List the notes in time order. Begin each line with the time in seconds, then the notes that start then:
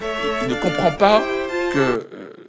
0.00 A3 A4 C#5 E5
0.47 D4 D5 F5
0.98 E4 G4 C5 G5
1.48 F4 A5
1.72 E4 G4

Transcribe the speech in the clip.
il, ne comprend pas que euh,